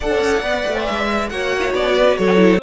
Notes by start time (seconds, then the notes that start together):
0.00 D4 A4 D5 F#5
0.19 C#4
0.42 B3 B4
0.67 A3
0.85 G#3 E5
1.29 A#3 F#4 C#5 F#5
1.73 B3 D5
1.96 B4
2.16 F#3 A4 C#5
2.36 E4